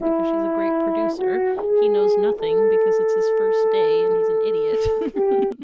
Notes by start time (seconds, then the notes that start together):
0.00 E4
1.18 F#4
1.58 G#4
2.38 A4
5.14 G4